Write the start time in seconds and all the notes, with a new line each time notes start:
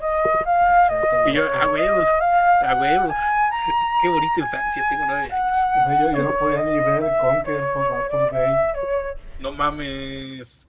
0.00 D#5
0.45 F5
0.88 D#5
1.34 C#5
1.76 D#5
2.20 F5
2.63 F#5
3.08 G#5
3.51 A#5
4.39 G#5
5.29 F#5
6.13 C#5
6.56 D#5
7.00 E5
7.45 C#5
8.09 D5
8.32 E5
8.74 C#5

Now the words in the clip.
Chato Y yo, a huevos, a huevos. Qué bonita infancia, tengo nueve años. Yo, yo no podía ni ver el Conquer for Bad for Day. No mames.